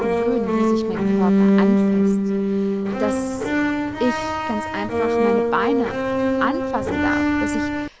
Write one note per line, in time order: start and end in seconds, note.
0.00 0.46 A#3
0.46 0.96 A3
0.97 2.92 G3
2.92 3.42 C4
3.44 3.93 D4
3.93 4.89 D#4
4.89 5.87 A#3
5.89 6.87 C4
6.90 7.88 D4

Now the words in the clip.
gewöhnen, wie sich mein Körper anfasst, dass ich ganz einfach meine Beine anfassen darf, dass ich